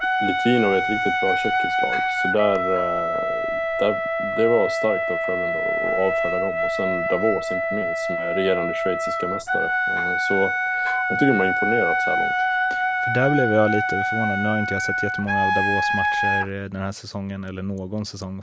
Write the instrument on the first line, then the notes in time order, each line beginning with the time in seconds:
trumpet
0.00 F#5
2.37 E5
9.46 F#5
15.27 G#5